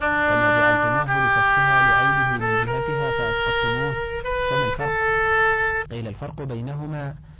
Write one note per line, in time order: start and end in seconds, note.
0.00 1.05 D4
1.06 2.39 G4
2.39 2.65 A4
2.66 4.23 A#4
4.23 4.76 B4
4.79 5.85 A4